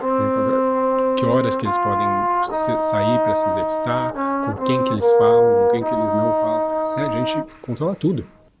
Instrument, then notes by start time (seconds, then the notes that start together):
trombone
0.00 C4
1.64 F4
2.50 D#4
4.14 C#4
4.57 C4
4.98 A#3
5.81 D#4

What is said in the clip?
a gente controla que horas que eles podem sair para se exercitar, com quem que eles falam, com quem que eles não falam. Né? A gente controla tudo.